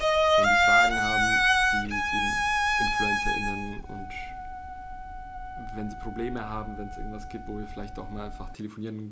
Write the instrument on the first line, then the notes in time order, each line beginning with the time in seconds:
violin
0.00 D#5
0.43 F5
0.90 F#5
1.90 G#5
3.80 F#5